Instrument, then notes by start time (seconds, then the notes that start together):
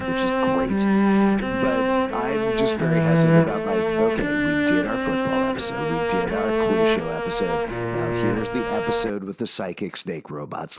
cello
0.00 C4
0.68 G3
1.41 C4
2.09 A3
2.80 E3
3.48 A3
4.21 D4
4.85 C4
5.58 A#3
6.29 A3
6.98 A#3
7.69 A#2
8.37 A#3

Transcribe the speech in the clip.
up, which is great. But I'm just very hesitant about like, okay, we did our football episode, we did our quiz show episode. Now here's the episode with the psychic snake robots.